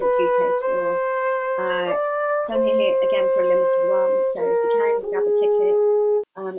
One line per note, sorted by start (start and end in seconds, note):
0.00 0.61 B4
0.61 1.86 C5
1.86 2.48 D5
2.52 4.38 C5
4.38 5.01 A#4
5.03 6.24 G#4